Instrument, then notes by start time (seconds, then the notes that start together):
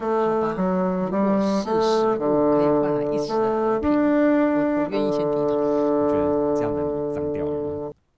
bassoon
0.00 A3
0.56 F#3
1.10 G3
1.64 A3
2.18 D3
3.27 A3
3.81 D4
4.90 D3